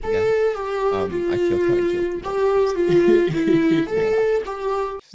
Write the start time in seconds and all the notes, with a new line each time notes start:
0.03 A4
0.54 G4
1.10 F4
2.23 G4
2.75 F4
3.33 E4
3.87 A4
4.45 G4